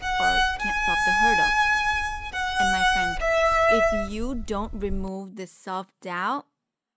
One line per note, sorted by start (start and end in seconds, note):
0.00 0.58 F#5
0.58 2.31 G#5
2.31 3.19 F#5
3.20 4.08 E5